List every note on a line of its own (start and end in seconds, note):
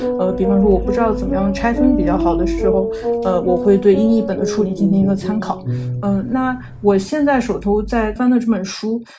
0.00 0.42 B3
0.42 0.84 A#3
0.84 1.27 B3
1.28 1.72 C#4
1.75 2.16 D4
2.16 2.58 E4
2.58 3.02 A3
3.02 3.45 A#3
3.45 3.89 B3
3.92 4.35 C#4
4.35 4.57 G#3
4.57 4.77 F#3
4.77 4.98 E3
5.00 5.21 C#3
5.21 5.65 F#3
5.65 6.08 B2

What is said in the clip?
呃，比方说我不知道怎么样拆分比较好的时候，呃，我会对英译本的处理进行一个参考。嗯，那我现在手头在翻的这本书，